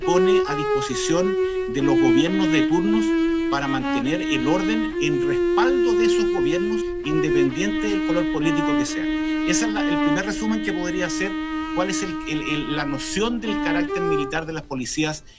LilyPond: \new Staff \with { instrumentName = "viola" } { \time 4/4 \tempo 4 = 134 fis'4 gis'4 fis'2 | e'4 dis'4 e'2 | dis'8 cis'8 dis'2 f'4~ | f'2.~ f'8. fis'16~ |
fis'16 f'8 dis'2 d'4 dis'16~ | dis'4.~ dis'16 d'4 dis'4~ dis'16~ | dis'1~ | dis'2 d'4 g'4 | }